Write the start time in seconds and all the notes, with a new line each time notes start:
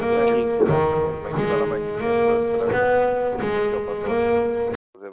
0.00 A#3
0.68 D#3
1.36 G#3
2.00 A#3
2.72 B3
3.41 G#3
4.07 A#3